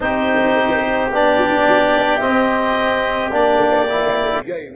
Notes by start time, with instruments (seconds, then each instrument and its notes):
0.00 tuba C4, trombone D#4, oboe G4, clarinet C5
1.11 tuba B3, trombone D4, clarinet D5
2.19 trombone C4, tuba C4, clarinet D#5
3.31 tuba A#3, trombone D4, clarinet D5
3.88 trombone E4